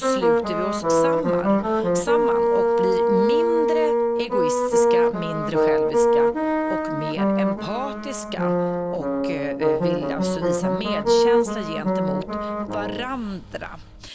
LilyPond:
\new Staff \with { instrumentName = "bassoon" } { \time 4/4 \tempo 4 = 147 c'8 ais8 gis4 e4 f8 g8 | a8 f8 ais2.~ | ais2~ ais8 b4 ais8~ | ais8 gis4 dis4 ais4 dis'8~ |
dis'4. g4 gis4.~ | gis8 f4. cis4. dis8 | f8 cis8 fis8 f8 fis8 gis8 ais4 | gis4 fis4 gis4 gis,4 | }